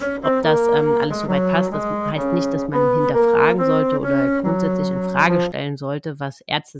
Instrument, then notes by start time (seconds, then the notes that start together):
bassoon
0.00 C#4
0.23 C4
0.43 A#3
1.09 G#3
1.27 F#3
1.70 G#3
2.14 C#3
2.72 B3
3.13 A#3
3.57 C4
4.01 C#4
4.42 F#3
5.27 F3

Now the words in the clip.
ob das ähm, alles soweit passt. Das heißt nicht, dass man hinterfragen sollte oder grundsätzlich in Frage stellen sollte, was Ärzte